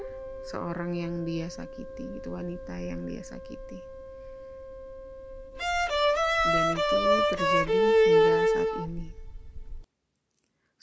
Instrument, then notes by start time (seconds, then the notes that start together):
violin
0.00 C5
5.59 F5
5.89 D5
6.16 E5
6.76 D5
7.37 C#5
7.67 A4